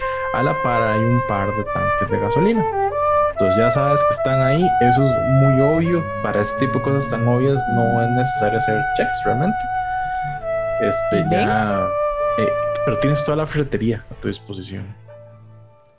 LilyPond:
\new Staff \with { instrumentName = "flute" } { \time 4/4 \tempo 4 = 144 c''1 | d''4 ais'4 a'8 g'8 d''4 | e''4 d''4 e''4 fis''4 | e''2 cis''2~ |
cis''2 fis''2~ | fis''1~ | fis''4 e''2 fis''4 | d''1 | }